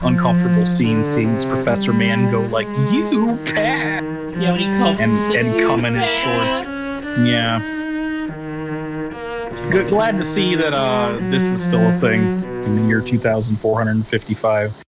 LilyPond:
\new Staff \with { instrumentName = "cello" } { \time 4/4 \tempo 4 = 145 f2 d4 c4 | g2 gis2 | dis2~ dis8 f8 g4 | gis4 a4 ais4 c'4 |
cis'4 d'4 dis'2 | dis2 ais4 ais,4 | dis2 gis4 fis4 | f4 fis4 b,2 | }